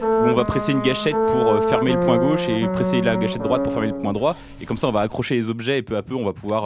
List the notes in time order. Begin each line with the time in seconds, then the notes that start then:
0.00 A3
0.34 G#3
1.10 A3
1.85 F3
2.60 F#3
3.38 C#3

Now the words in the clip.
où on va presser une gâchette pour euh, fermer le point gauche et presser la gâchette droite pour fermer le point droit. Et comme ça, on va accrocher les objets et peu à peu, on va pouvoir